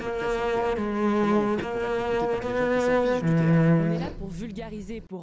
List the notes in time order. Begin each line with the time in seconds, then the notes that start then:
0.00 A#3
0.77 G#3
1.61 A#3
2.42 B3
3.21 E3